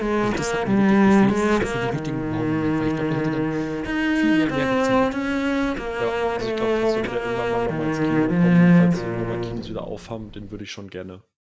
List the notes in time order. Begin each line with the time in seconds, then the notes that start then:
0.00 G#3
0.37 A#3
0.66 G3
1.29 G#3
1.63 A#3
1.93 D#3
3.84 D#4
4.49 C4
5.12 C#4
5.77 A#3
6.40 A3
7.06 A#3
7.69 D#3
8.29 F3
8.94 A#2